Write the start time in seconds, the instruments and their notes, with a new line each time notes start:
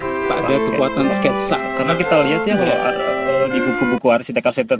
0.00 double bass C4, saxophone E4, violin G4, trumpet C5
0.25 double bass B3
0.47 double bass A3, violin A4
0.75 violin C5
1.00 double bass G3, saxophone G4, trumpet D5
1.26 violin B4
1.48 double bass C4, violin C5, trumpet E5
1.98 double bass B3, saxophone A4, trumpet F5
2.25 double bass A3
2.48 double bass B3, saxophone G4, violin D5, trumpet G5
2.98 double bass C4, trumpet E5
3.25 violin C5
3.49 double bass D4, saxophone F4, trumpet F5
3.76 violin B4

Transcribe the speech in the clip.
pada Pakai- kekuatan pakai sketsa Karena kita lihat ya kalau ar- eh, di buku-buku arsitek-arsitek